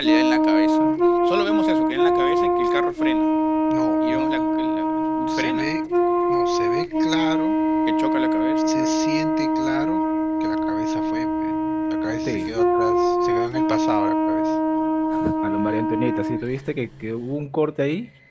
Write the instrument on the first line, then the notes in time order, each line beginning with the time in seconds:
saxophone
0.00 D#4
0.96 F4
1.45 D#4
1.93 F4
2.93 D#4
5.87 F4
6.86 D#4
12.52 F4
13.48 D#4